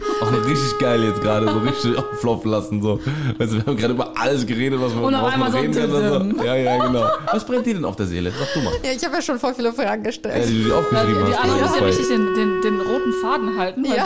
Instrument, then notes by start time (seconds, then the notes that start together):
clarinet
0.01 G#4
2.26 D#4
10.61 G#4
11.38 F#4